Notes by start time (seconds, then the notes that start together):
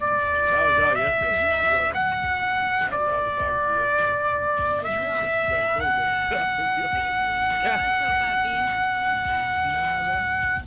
0.00 D5
0.95 E5
1.93 F#5
2.91 D5
4.83 E5
5.80 F#5